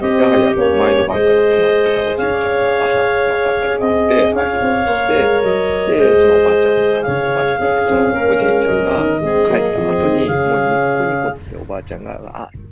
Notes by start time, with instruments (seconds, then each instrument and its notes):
0.00 tuba C4, horn C4, clarinet G4 D#5
0.54 tuba A#3, horn C#4, clarinet C#5
1.08 tuba G#3, horn G#4, clarinet C5 D#5
2.17 tuba C#4, clarinet C#5 F5
3.79 tuba C4, clarinet D#5
4.32 tuba C#4, clarinet C#5 F5
4.61 tuba C4
4.86 tuba A#3, horn A#4
5.16 tuba G#3
5.42 tuba F#3, clarinet D#5
5.96 tuba G#3, horn G#4, clarinet C5
7.01 tuba C#3, clarinet C#5 F5
7.58 horn C#4, tuba C#4, clarinet G#4
7.87 tuba C4
8.12 tuba A#3, clarinet A#4
8.39 tuba G#3
8.66 tuba F#3, clarinet D#5
8.95 tuba D#3
9.20 tuba G#3, horn C4, clarinet G#4
9.47 tuba F#3, horn A#3
9.75 tuba F3, horn C4
10.01 tuba D#3
10.26 tuba C#3, horn C#4, clarinet F5